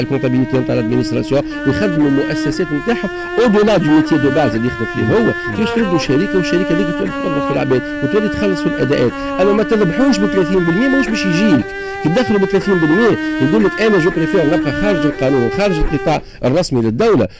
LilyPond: \new Staff \with { instrumentName = "cello" } { \time 4/4 \tempo 4 = 119 dis'2. d'4 | dis'4 f'2~ f'8 dis'8 | d'4 f'2 ais8 c'8 | d'2 cis'4 d'4~ |
d'2 cis'4 d'4~ | d'4 f'4 d'4 g'4~ | g'4 f'4 dis'4 f'4 | dis'4 d'4 g'4 gis'8 g'8 | }